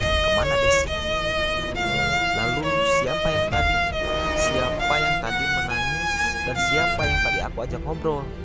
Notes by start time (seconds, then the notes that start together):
0.00 D#5
0.42 C#5
0.87 D#5
1.74 F5
2.62 C#5
3.07 D#5
3.51 F5
3.92 D#5
4.78 F5
5.26 F#5
5.69 G#5
6.55 F5
6.98 G5